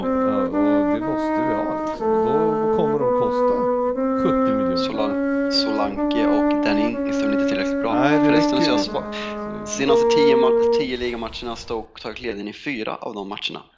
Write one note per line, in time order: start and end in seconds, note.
0.00 0.49 C4
0.51 0.98 D4
0.98 1.97 D#4
1.99 2.97 A3
2.97 3.93 B3
3.93 4.92 C4
4.92 5.90 C#4
5.95 6.91 D4
6.91 7.89 C#4
7.89 8.85 D4
8.85 9.83 G#3
9.86 10.84 A#3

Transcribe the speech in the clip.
Ja, och det måste vi ha liksom. Och då kommer de kosta 70 ja, miljoner. Solan Solanke och Danny Ings är väl inte tillräckligt bra. Nej, det Förresten räcker inte. Senaste tio, tio ligamatcherna har Stoke tagit ledningen i fyra av de matcherna.